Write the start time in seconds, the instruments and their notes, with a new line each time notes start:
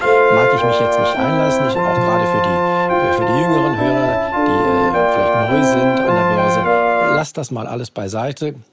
0.00 tuba A3, trombone F4, horn C5, trumpet F5
0.57 tuba A#3, horn D5, trumpet G5
1.16 tuba C4, trombone E4, horn C5
1.74 tuba F3, trombone F4, trumpet A5
2.89 tuba F4, trumpet G5
3.20 trumpet A5
3.46 tuba E4
3.75 tuba D4, trombone E4, horn E5
4.06 tuba C#4
4.31 tuba D4, trombone F4, horn A4
4.63 tuba C4
4.92 tuba A#3, horn D5, trumpet G5
5.46 tuba C4, trombone E4, horn C5
6.06 tuba F3, trombone F4, trumpet A5
6.37 trumpet G5
6.63 tuba A#3, horn D5, trumpet F5